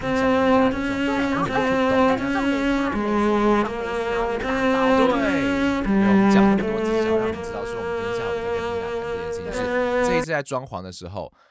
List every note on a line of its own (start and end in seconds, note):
0.02 0.72 C4
0.72 1.45 C#4
1.48 2.18 C4
2.18 2.91 C#4
2.93 3.66 G#3
3.66 4.39 A#3
4.43 5.10 C4
5.10 5.83 C#4
5.85 6.58 G3
6.61 7.33 A3
7.33 9.52 A#3
9.52 10.24 B3